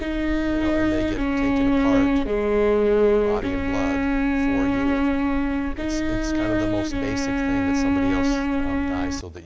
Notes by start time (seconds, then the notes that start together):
0.00 D#4
1.16 C#4
2.26 G#3
3.42 C#4
5.77 D#4
6.90 C#4